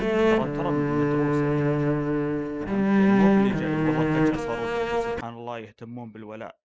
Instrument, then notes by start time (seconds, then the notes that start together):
cello
0.00 A3
0.41 D3
2.66 G3
3.53 D#3
4.34 A#3